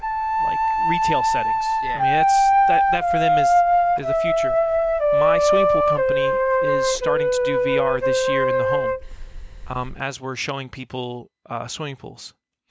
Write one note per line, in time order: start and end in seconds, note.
0.00 1.98 A5
1.98 2.98 G5
2.99 3.99 F5
4.02 5.00 E5
5.00 5.97 D5
5.97 6.97 C5
7.00 8.00 B4
8.00 9.00 C5